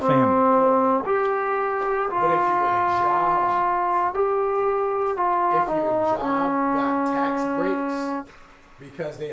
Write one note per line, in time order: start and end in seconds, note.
0.00 1.03 C4
1.05 2.09 G4
2.10 4.14 F4
4.14 5.17 G4
5.17 5.67 F4
5.67 6.19 D#4
6.19 8.26 C#4